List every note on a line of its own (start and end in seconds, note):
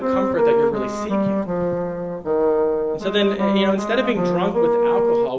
0.00 0.36 C4
0.36 0.71 A#3
0.71 1.08 G#3
1.08 1.45 G3
1.45 2.21 F3
2.24 2.99 D#3
2.99 3.37 G#3
3.37 3.75 G3
3.76 4.14 G#3
4.15 4.53 F3
4.53 5.28 A#3